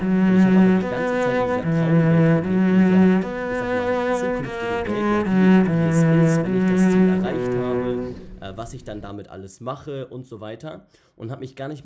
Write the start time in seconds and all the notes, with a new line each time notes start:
0.00 F#3
0.81 B3
1.63 E3
2.42 F#3
3.22 B3
4.44 A#3
4.87 G#3
5.25 F#3
5.66 E3
6.44 F#3
7.30 B2